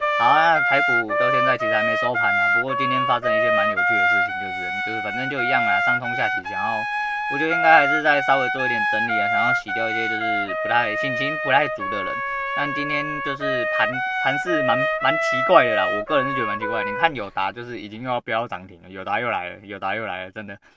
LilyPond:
\new Staff \with { instrumentName = "trumpet" } { \time 4/4 \tempo 4 = 112 d''4 f''4 d''4 dis''4 | f''4 cis''4 dis''4 f''4 | fis''2 f''4~ f''16 fis''8. | gis''2 f''4 fis''4 |
gis''4 f''4 fis''4 f''8 dis''8~ | dis''2 cis''2~ | cis''4 dis''4 fis''4 dis''4 | e''4 dis''4 cis''4 b'4 | }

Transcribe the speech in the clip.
好啊，那台股到现在其实还没收盘啊。不过今天发生一些蛮有趣的事情，就是就是反正就一样啦，上冲下洗，想要，我觉得应该还是再稍微做一点整理啊，想要洗掉一些就是不太信心不太足的人。但今天就是盘盘是蛮蛮奇怪的啦，我个人是觉得蛮奇怪。你看友达就是已经又要飙涨停了，友达又来了，友达又来了，真的。